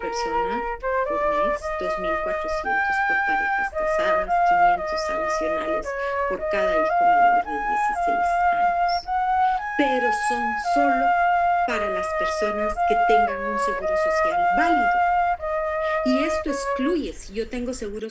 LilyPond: \new Staff \with { instrumentName = "flute" } { \time 4/4 \tempo 4 = 113 ais'4. c''8 d''4 dis''4~ | dis''4 g''2 dis''4 | f''4 dis''2 cis''4 | dis''4 f''4 gis''4 f''4~ |
f''4 fis''4 gis''2 | f''2 dis''2 | f''4 cis''4 dis''4 f''4~ | f''4 dis''2 cis''4 | }